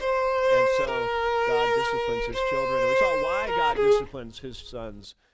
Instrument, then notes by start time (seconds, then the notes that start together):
violin
0.00 C5
0.87 A#4
2.33 C5
3.46 A#4
3.76 G#4